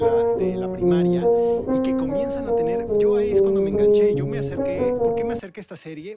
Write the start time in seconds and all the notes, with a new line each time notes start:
0.01 A#3
0.39 F#3
0.80 F3
1.21 A#3
1.67 C4
2.08 C#4
2.47 A#3
2.88 G#3
3.31 G3
3.73 G#3
4.13 C#3
4.56 C#4
4.77 B3
4.98 A#3